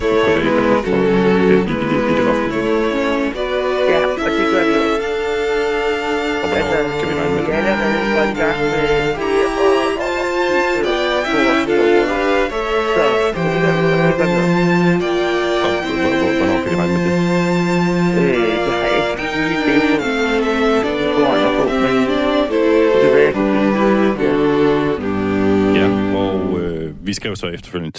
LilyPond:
<<
  \new Staff \with { instrumentName = "violin" } { \time 4/4 \tempo 4 = 72 cis''8 b'8 a'4 b'4 cis''4 | d''4 e''4 f''2~ | f''4 g''4 f''4 ais''4 | a''4 g''4 f''4 e''4 |
g''4 a''4 g''2 | a''2 f''4 g''4 | f''8 e''8 d''4 e''8 d''8 c''4 | b'4 a'4 g'2 | }
  \new Staff \with { instrumentName = "violin" } { \time 4/4 e'4 fis'4 e'2 | b'4 a'2.~ | a'4 ais'4 a'4 g'4 | c''4 d''8 e''8 a'8 b'8 cis''4 |
c''2 d''4 c''4~ | c''2 d''4 ais'4 | a'4. g'4. a'4 | d'8 e'8 fis'4 d'2 | }
  \new Staff \with { instrumentName = "viola" } { \time 4/4 a8 b8 cis'4 b4 a8 cis'8 | fis'4 e'4 d'2~ | d'2. g'4 | f'4. e'8 f'8 g'8 a'4 |
g'4 f'2 e'4 | f'2. dis'8 d'8 | c'4 d'4 c'8 d'8 e'8 fis'8 | g'4 d'4 b2 | }
  \new Staff \with { instrumentName = "cello" } { \time 4/4 a8 gis8 fis4 gis4 a4 | b4 cis'4 d'2 | d4 g4 d4 e'4 | f'4 b8 cis'8 d'4 a4 |
e4 f4 ais4 c'4 | f2 ais4 dis'4 | a4 b4 c'4 a4 | g4 d4 g,2 | }
>>